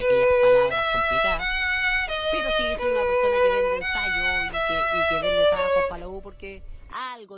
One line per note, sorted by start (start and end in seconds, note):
0.00 0.70 B4
0.70 1.38 E5
1.38 2.08 F#5
2.08 2.77 D#5
2.78 3.81 B4
3.81 4.50 F#5
4.53 5.22 E5
5.22 5.56 D5
5.56 5.90 C#5